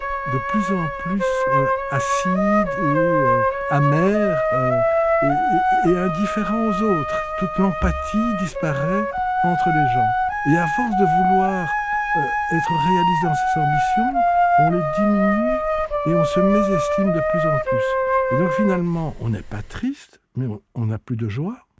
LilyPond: \new Staff \with { instrumentName = "flute" } { \time 4/4 \tempo 4 = 102 cis''2 c''4 cis''4 | dis''8 cis''8 c''4 cis''4 dis''4 | e''4 fis''4 dis''2~ | dis''2~ dis''8 cis''4 fis''8~ |
fis''4. gis''4 fis''4 gis''8~ | gis''4. ais''4 fis''4. | f''4 dis''2 d''4~ | d''4 dis''4 c''2 | }